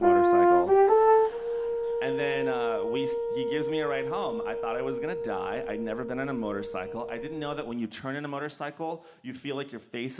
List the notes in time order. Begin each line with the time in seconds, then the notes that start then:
0.01 F4
0.67 G4
0.88 A4
1.31 A#4